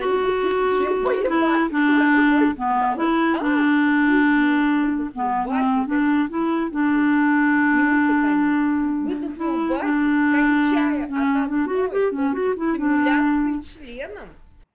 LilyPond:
\new Staff \with { instrumentName = "clarinet" } { \time 4/4 \tempo 4 = 141 fis'2. e'4 | d'2 b4 e'4 | d'1 | b8. c'4 d'4 e'4 d'16~ |
d'1~ | d'2 e'4 d'4~ | d'2 cis'4 d'8 fis'8 | g'8 cis'8 fis'8 e'8 d'2 | }